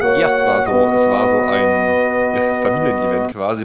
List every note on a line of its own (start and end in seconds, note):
0.00 0.67 A#3
0.00 3.32 F#4
0.00 0.68 C#5
0.00 0.65 F#5
0.65 3.32 B3
0.65 3.32 B4
0.65 3.32 D#5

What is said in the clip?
Ja. Es war so, es war so ein Familienevent quasi.